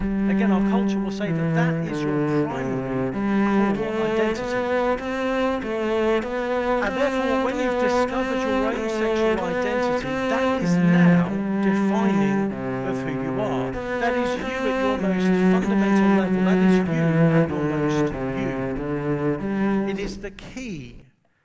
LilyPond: \new Staff \with { instrumentName = "cello" } { \time 4/4 \tempo 4 = 96 g2 e4 d4 | c4 g4 a4 b4 | c'4 a4 b4 c'4 | b4 c'4 a4 b4 |
c'4 f4 g2 | c2 b4 c'4 | fis4 g4 fis4 e4 | d4 c4 d4 g4 | }